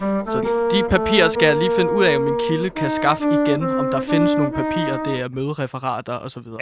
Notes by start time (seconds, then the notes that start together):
0.00 G3
0.25 A3
0.43 A#3
0.92 A3
1.33 A#3
2.75 D#4
3.19 D4
3.59 C4
4.07 D4
4.51 D#4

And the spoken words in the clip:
Så de papirer skal jeg lige finde ud af, om min kilde kan skaffe igen, om der findes nogle papirer, det er mødereferater og så videre.